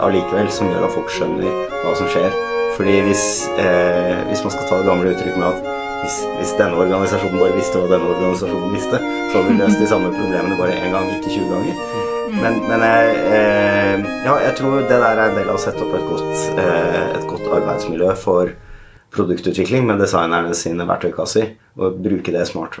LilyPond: <<
  \new Staff \with { instrumentName = "violin" } { \time 4/4 \tempo 4 = 107 cis''2~ cis''8 dis''8 f''4 | g''4 gis''4 cis''4 dis''4 | f''4 fis''4 f''4 dis''4 | f''2 cis''4 dis''4 |
f''4 g''4 gis''4 g''8 gis''8 | ais''2 gis''8 g''8 f''4 | g''4 gis''8 g''8 f''2 | dis''2. c''4 | }
  \new Staff \with { instrumentName = "saxophone" } { \time 4/4 gis'4 ais'4. c''8 cis''4~ | cis''4 c''4 gis'2~ | gis'4 fis'4 gis'2~ | gis'8 ais'8 c''4 ais'4 dis'4 |
ais'1~ | ais'4 d''4 c''4. ais'8~ | ais'4 dis''2 d''4 | ais'2. gis'4 | }
  \new Staff \with { instrumentName = "horn" } { \time 4/4 f'2 fis'4 gis'4 | ais'4 dis'4 f'4 dis'4 | cis'8 c'8 cis'2 c'4 | cis'4 c'4 f'4 gis'8 fis'8 |
f'4 dis'4 ais4 dis'4 | f'4 ais'4 dis'4 f'4~ | f'4 dis'4 c''4 ais'8 gis'8 | g'2. dis'4 | }
  \new Staff \with { instrumentName = "tuba" } { \time 4/4 cis'4 ais4 fis4 cis'4 | ais4 gis4 cis'4 c'4 | cis'4 ais4 cis'4 gis4 | cis'4 a4 ais4 c'4 |
d'4 dis'4 d'4 dis'4 | d'4 ais4 c'4 d'4 | dis'8 d'8 c'8 ais8 gis4 ais4 | dis2. gis4 | }
>>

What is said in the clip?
allikevel som gjør at folk skjønner hva som skjer. Fordi hvis, eh, hvis man skal ta det gamle uttrykket med at hvis, hvis, denne organisasjonen bare visste hva denne organisasjonen visste, så hadde vi løst de samme problemene bare én gang, ikke 20 ganger. Mm. Men, men jeg, eh, ja, jeg tror det der er en del av å sette opp et godt, eh, et godt arbeidsmiljø for produktutvikling med designerne sine verktøykasser, og bruke det smart.